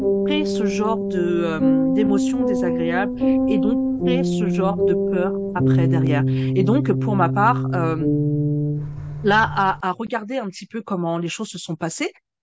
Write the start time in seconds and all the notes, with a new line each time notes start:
0.00 G3
1.59 C4
2.39 B3
3.20 C4
3.99 F3
4.76 G3
5.58 C3
7.98 D3